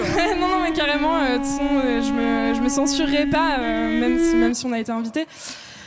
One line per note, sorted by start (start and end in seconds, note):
0.00 0.89 D#4
0.89 3.60 C#4
3.60 4.05 D#4
4.05 4.50 E4